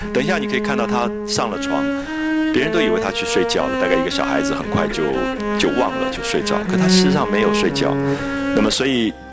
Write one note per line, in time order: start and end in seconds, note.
0.01 1.53 G#3
1.53 2.04 C#4
2.05 2.56 D#4
2.57 3.08 A3
3.09 3.58 A#3
3.58 4.09 C4
4.10 4.61 C#4
4.64 4.90 G#3
4.92 5.14 A#3
5.14 5.36 C4
5.36 5.62 G#3
5.64 5.88 C#4
5.88 6.14 C4
6.15 6.39 A#3
6.39 6.65 G#3
6.66 7.17 F#3
7.18 7.68 G#3
7.68 8.18 C#3
8.18 8.69 C#4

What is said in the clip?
等一下你可以看到他上了床，别人都以为他去睡觉了，大概一个小孩子很快就就忘了就睡着，可他事实上没有睡觉。那么所以。